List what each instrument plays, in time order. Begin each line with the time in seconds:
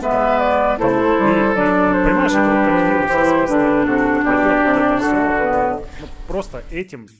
0.00 bassoon G#3, clarinet B3, oboe B4, flute E5
0.39 flute D5
0.77 bassoon A3, clarinet E4, oboe A4, flute C5
1.18 bassoon G3
1.54 bassoon F#3, clarinet D4, flute D5
1.93 flute C5
2.28 bassoon G3, oboe G4, flute B4
2.69 bassoon F3
3.08 bassoon E3, clarinet E4, flute C5
3.46 bassoon D3, clarinet D4, flute B4
3.84 bassoon C3, oboe F#4, flute A4
4.22 bassoon B2, oboe G4, flute D5
4.63 bassoon C3
5.00 bassoon D3, oboe F#4, flute A4
5.38 clarinet B3, flute B4